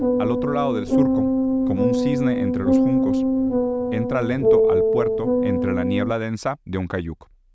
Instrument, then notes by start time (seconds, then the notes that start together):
tuba
0.00 B3
0.89 C4
1.76 B3
2.65 C4
3.50 B3
4.41 A3
5.24 B3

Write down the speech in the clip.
al otro lado del surco, como un cisne entre los juncos, entra lento al puerto entre la niebla densa de un cayuco.